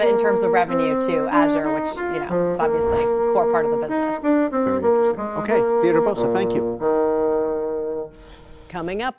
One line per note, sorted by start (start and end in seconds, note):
0.00 0.65 A#3
0.67 1.30 C4
1.30 1.62 D4
1.62 1.95 D#4
1.95 2.27 F4
2.29 2.59 F3
2.59 3.88 A#3
3.88 4.20 D#4
4.22 4.51 D4
4.51 4.81 C4
4.81 5.13 A#3
5.17 5.48 G#3
5.48 6.13 A#3
6.14 6.79 A#2
6.80 8.09 D#3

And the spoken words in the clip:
it in terms of revenue to Azure, which, you know, is obviously a core part of the business. Very interesting. Okay, Deirdre Bosa, thank you. Coming up,